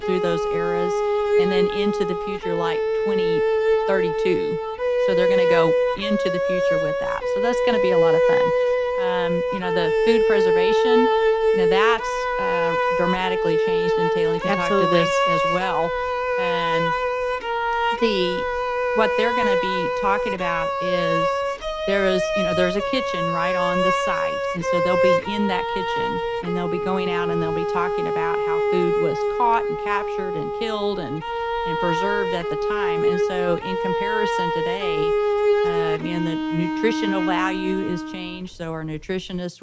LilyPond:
\new Staff \with { instrumentName = "violin" } { \time 4/4 \tempo 4 = 50 gis'2 a'2 | b'4 cis''4 b'2 | a'2 b'4 a'4 | cis''4 b'4. ais'8 b'4~ |
b'4 cis''4 dis''4 cis''4~ | cis''8 c''8 ais'4 gis'2~ | gis'2 ais'4 gis'4 | ais'4 gis'4 dis'2 | }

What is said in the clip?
through those eras, and then into the future, like 2032. So they're going to go into the future with that. So that's going to be a lot of fun. Um, you know, the food preservation. Now that's uh, dramatically changed, and Taylor can talk to this as well. Um, the what they're going to be talking about is there is you know there's a kitchen right on the site and so they'll be in that kitchen and they'll be going out and they'll be talking about how food was caught and captured and killed and and preserved at the time and so in comparison today um, you know the nutritional value is changed so our nutritionist